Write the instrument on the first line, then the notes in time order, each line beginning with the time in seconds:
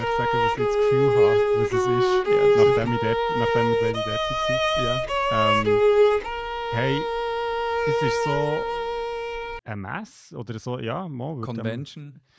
violin
0.00 A#4
0.57 G#4
1.71 F#4
2.25 G#4
2.86 A#4
3.93 D#5
5.08 C#5
5.64 G#4
6.23 A#4